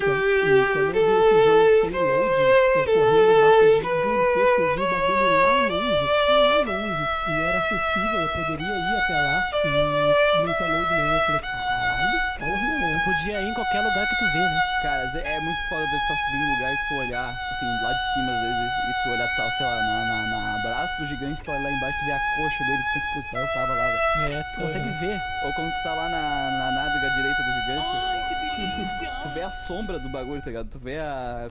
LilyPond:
\new Staff \with { instrumentName = "violin" } { \time 4/4 \tempo 4 = 63 g'4 a'4 c''4 a'4 | b'4 cis''4 d''4 e''4~ | e''4 fis''4 d''4 e''4 | fis''4 gis''4 fis''2 |
gis''2 fis''2~ | fis''2~ fis''8 gis''4.~ | gis''8 e''4 fis''2~ fis''8~ | fis''1 | }